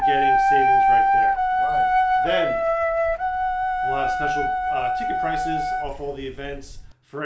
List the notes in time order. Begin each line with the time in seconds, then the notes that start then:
0.00 G5
1.35 F#5
2.26 E5
3.17 F#5